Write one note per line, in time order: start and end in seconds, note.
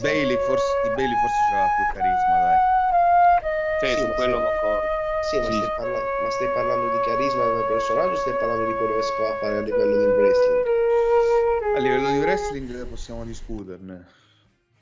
0.00 0.95 C#5
0.95 1.92 G#5
1.97 2.91 F#5
2.91 3.40 F5
3.41 5.81 D#5
5.81 9.68 C#5
9.69 10.64 B4
10.64 11.60 A#4
11.60 12.57 G#4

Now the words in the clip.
Bailey, forse, di Bailey forse c'aveva più carisma, dai. Cioè, Sì, su quello se- concordo. Sì, ma, Sì. Stai parla- ma stai parlando di carisma del personaggio o stai parlando di quello che si può fare a livello di wrestling? A livello di wrestling possiamo discuterne,